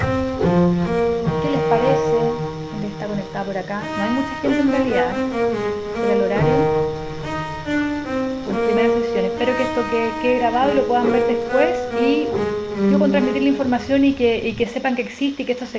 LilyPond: \new Staff \with { instrumentName = "double bass" } { \time 4/4 \tempo 4 = 141 c'4 f4 ais4 dis4~ | dis1~ | dis4 dis'4. d'8 c'8 b8 | c'8 ais8 gis4 ais4 dis4~ |
dis4 dis'4 d'4 c'4 | ais2 dis'2~ | dis'4 gis4 ais4 b4 | ais4 gis4 g4 gis4 | }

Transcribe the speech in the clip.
¿Qué les parece? Gente está conectada por acá. No hay mucha gente en realidad. ¿Será el horario? Bueno, primera sesión. Espero que esto quede, grabado y lo puedan ver después. Y yo con transmitir la información y que, que sepan que existe y que esto se